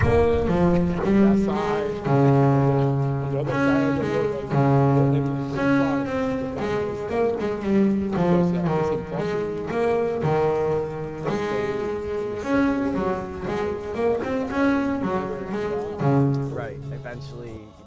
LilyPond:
\new Staff \with { instrumentName = "double bass" } { \time 4/4 \tempo 4 = 116 ais4 f4 g4 gis4 | cis2~ cis8. cis'4 gis16~ | gis8. cis2 cis'4 c'16~ | c'8. gis4 ais8 gis8 g4 f16~ |
f8. dis4 gis4 ais4 dis16~ | dis4.~ dis16 gis2~ gis16 | cis'4 fis4 gis4 ais8 c'8 | cis'4 fis4 gis4 cis4 | }